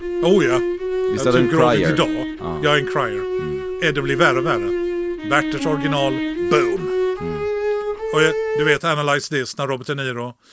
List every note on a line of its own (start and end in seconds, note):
0.00 0.78 F4
0.78 1.18 F#4
1.21 1.55 F4
1.55 2.35 D#4
2.38 3.98 F#4
3.99 5.18 F4
5.18 5.57 D#4
5.57 5.95 C#4
5.95 6.35 D#4
6.35 6.75 F4
6.78 7.16 F#4
7.16 7.96 G#4
7.98 8.78 A4